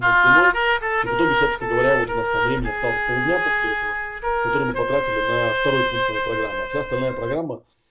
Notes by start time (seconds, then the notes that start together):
0.01 F4
0.53 A#4
0.81 A4
1.05 A#4
1.60 A4
2.07 A#4
2.64 G#4
4.22 A#4
4.74 C5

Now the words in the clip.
минут длиной. И в итоге, собственно говоря, вот у нас там времени осталось полдня после этого, который мы потратили на второй пункт моей программы. А вся остальная программа